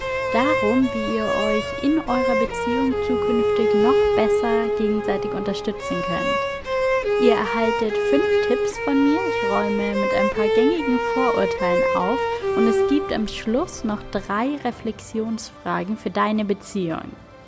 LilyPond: \new Staff \with { instrumentName = "violin" } { \time 4/4 \tempo 4 = 145 c''2 cis''2~ | cis''4 c''4 ais'4 gis'4~ | gis'1~ | gis'2 cis''2 |
c''4 gis'4 ais'4 gis'4~ | gis'4 ais'2. | c''4 a'4 ais'2 | c''4 ais'4 g'2 | }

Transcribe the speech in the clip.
Darum, wie ihr euch in eurer Beziehung zukünftig noch besser gegenseitig unterstützen könnt. Ihr erhaltet fünf Tipps von mir. Ich räume mit ein paar gängigen Vorurteilen auf und es gibt am Schluss noch drei Reflexionsfragen für deine Beziehung.